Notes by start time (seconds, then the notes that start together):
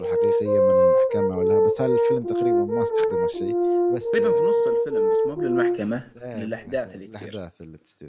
0.00 A#4
0.44 C5
1.10 A#4
1.33 A4
1.76 A#4
2.24 F4
2.68 A#4
2.90 A4
3.10 A#4
3.34 F4
4.01 A#4
4.88 A4
5.36 F4